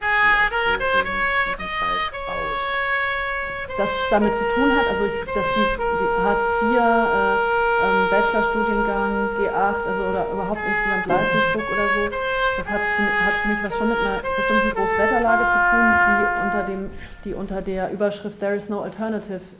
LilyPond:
\new Staff \with { instrumentName = "oboe" } { \time 4/4 \tempo 4 = 114 gis'4 ais'8 c''8 cis''4 dis''4 | cis''2. c''4 | ais'2 c''4 ais'4~ | ais'1~ |
ais'1 | gis'4 c''4 cis''4 c''4 | gis'2 ais'4 c''4 | a'4 f'2. | }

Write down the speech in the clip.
die Autorin ebenfalls aus das damit zu tun hat, also ich, dass die, die Hartz IV, äh, ähm, Bachelorstudiengang, G8, also oder überhaupt insgesamt Leistungsdruck oder so, das hat für, mich, hat für mich was schon mit einer bestimmten Großwetterlage zu tun, die unter, dem, die unter der Überschrift There is no alternative